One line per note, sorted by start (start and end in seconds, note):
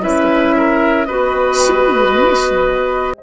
0.00 1.07 C#4
0.00 1.05 E4
0.00 0.55 B4
0.00 1.05 E5
0.56 1.07 A#4
1.05 3.14 B3
1.05 3.14 F#4
1.05 3.14 B4
1.05 3.14 D#5